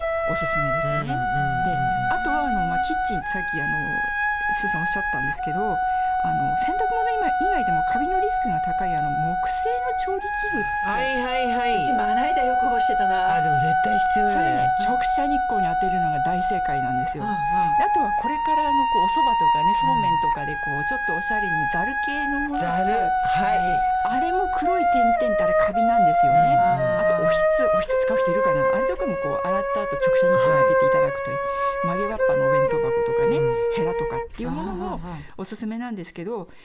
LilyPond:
\new Staff \with { instrumentName = "flute" } { \time 4/4 \tempo 4 = 56 e''4 fis''2 gis''4~ | gis''4 fis''2.~ | fis''4. gis''4 fis''4.~ | fis''1 |
gis''4 ais''2 gis''4~ | gis''4 fis''2 f''8 dis''8 | f''4 dis''4 c''4 cis''4 | c''4 cis''4 c''8 ais'4. | }